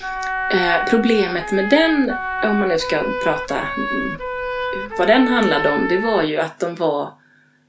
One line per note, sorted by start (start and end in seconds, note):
0.00 1.39 F#4
1.39 2.08 G#4
2.08 2.77 F#4
2.79 3.48 B4
3.48 4.17 C#5
4.19 4.88 B4
4.90 6.27 A4